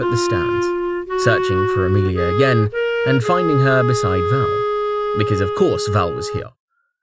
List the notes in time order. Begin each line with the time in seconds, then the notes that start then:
0.00 F4
1.06 F#4
2.13 G#4
2.72 A#4
3.21 G#4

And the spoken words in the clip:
at the stands, searching for Amelia again and finding her beside Val, because of course Val was here.